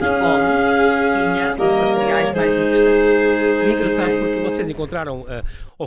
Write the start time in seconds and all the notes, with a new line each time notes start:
0.00 C#4 G#4 F5
1.56 G3 A#3 A#4 D#5
1.97 C#5
2.32 G#3 D#4 G#4 C5